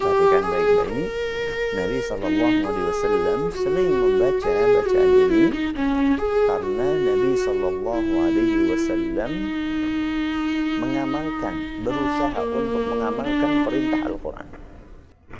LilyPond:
\new Staff \with { instrumentName = "viola" } { \time 4/4 \tempo 4 = 136 g'4 gis'4 ais'2~ | ais'4 dis'4 gis'2 | fis'2 gis'4 fis'4 | e'8 dis'8 cis'4 gis'4 fis'4~ |
fis'2 e'2~ | e'4 dis'2.~ | dis'2. d'4 | ais2 d'4 dis'4 | }